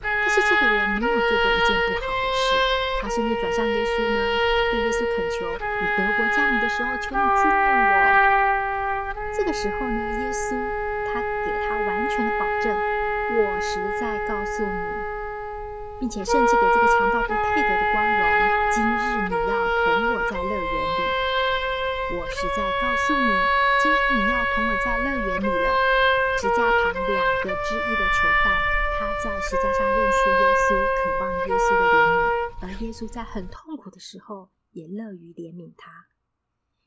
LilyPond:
\new Staff \with { instrumentName = "oboe" } { \time 4/4 \tempo 4 = 59 gis'4 ais'4 c''4 ais'4~ | ais'4. gis'4. g'4~ | g'4 gis'2.~ | gis'1 |
ais'4 gis'2 ais'4 | c''2 cis''2~ | cis''4 c''4 ais'8 c''8 d''4~ | d''4 c''2 ais'4 | }